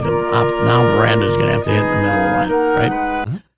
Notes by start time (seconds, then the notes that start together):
0.00 A#3 F4 A#4 D5
1.62 B3 D#4 G#4 D#5
2.05 F5
2.47 A#3 A#4 F#5
2.88 G#3 B4